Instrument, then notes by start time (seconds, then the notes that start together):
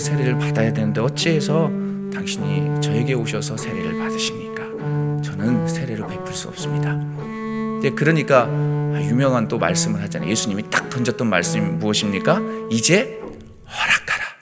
double bass
0.00 D3
1.19 G3
2.38 D3
3.61 A3
4.81 D3
5.42 E3
6.05 F#3
6.60 D3
7.21 A3
8.43 D3
9.60 E3
10.19 F#3
10.82 G#3
11.41 E3
12.02 A3